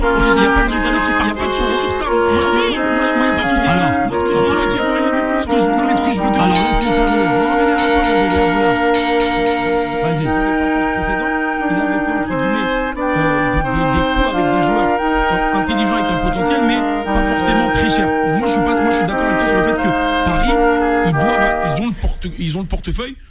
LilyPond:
<<
  \new Staff \with { instrumentName = "flute" } { \time 4/4 \tempo 4 = 88 ais'4 c''4 gis'4 cis''4 | dis''4 f''4 cis''4 dis''4 | f''4 g''4 f''2~ | f''2. g''4~ |
g''2 gis''4 g''4~ | g''4 f''4 g''4 f''4~ | f''4 g''2 f''4 | dis''4 f''2 dis''4 | }
  \new Staff \with { instrumentName = "oboe" } { \time 4/4 f'8 g'8 gis'4 c''4 ais'4 | gis'2 ais'4. g'8 | ais'1~ | ais'1~ |
ais'2 c''4 d''4 | c''4. ais'4. c''4 | ais'2.~ ais'8 gis'8 | g'4 c''4 ais'8 gis'8 g'4 | }
  \new Staff \with { instrumentName = "clarinet" } { \time 4/4 cis'4 dis'4 fis'4 f'4 | dis'4 cis'8 dis'8 f'4 dis'4 | d'4 dis'4 d'2~ | d'2. dis'4~ |
dis'2. d'4 | dis'4 f'4 dis'2 | d'4 dis'2 d'4 | dis'2 d'4 ais4 | }
  \new Staff \with { instrumentName = "bassoon" } { \time 4/4 ais4 gis2 ais4 | c'4 cis'4 ais4 c'4 | ais8 gis8 g8 gis8 ais2~ | ais2. dis'4~ |
dis'4 d'4 c'4 b4 | c'4 d'4 dis'4 gis4 | ais8 gis8 g8 f8 dis4 ais4 | c'8 ais8 gis4 ais4 dis4 | }
>>